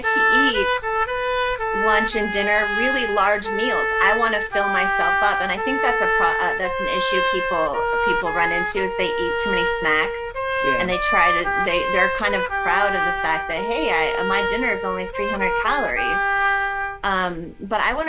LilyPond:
\new Staff \with { instrumentName = "oboe" } { \time 4/4 \tempo 4 = 113 a'4 b'8 a'8 b'4 a'4 | gis'2~ gis'8 a'4.~ | a'8 g'2 a'4.~ | a'8 c''2 ais'4 gis'8~ |
gis'8 ais'2. c''8~ | c''8 d''4 g'8 c''4 b'8 g'8~ | g'4. ais'2~ ais'8~ | ais'8 c''8 ais'8 gis'8 g'2 | }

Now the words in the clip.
to eat lunch and dinner really large meals i want to fill myself up and i think that's a pro uh, that's an issue people people run into is they eat too many snacks and they try to they they're kind of proud of the fact that hey i my dinner is only 300 calories um, but i want